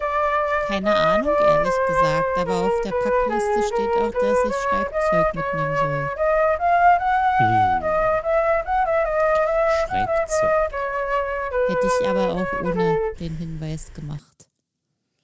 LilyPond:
\new Staff \with { instrumentName = "flute" } { \time 4/4 \tempo 4 = 146 d''2 dis''4 d''4 | c''2 ais'4 b'4 | gis'4 ais'4 b'4 cis''4 | dis''4 cis''2 dis''4 |
f''4 fis''2 dis''4 | e''4 fis''8 e''8 dis''4 e''4 | fis''8 e''8 dis''4 cis''2 | b'2 cis''8. b'16 a'4 | }